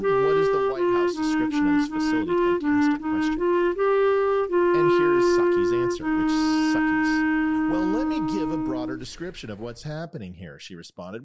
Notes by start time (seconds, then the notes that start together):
0.00 G4
0.75 F4
1.12 D#4
1.49 D4
1.87 D#4
2.25 F4
2.59 D4
2.99 D#4
3.37 F4
3.75 G4
4.48 F4
5.99 D#4